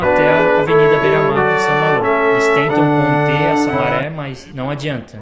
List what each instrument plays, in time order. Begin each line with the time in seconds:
0.00 tuba B3, trombone D4, horn F#4, trumpet B4
0.35 horn G#4
0.66 tuba A3, trombone E4, horn A4, trumpet C#5
1.02 tuba G3
1.34 tuba F#3, trombone F#4, trumpet D5
2.00 tuba A3, trombone C#4, trumpet E5
2.69 tuba D3, trombone D4, trumpet F#5
3.36 tuba D4
3.69 tuba C#4, trombone E4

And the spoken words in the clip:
até a Avenida Beira-Mar de São Malo. Eles tentam conter essa maré, mas não adianta.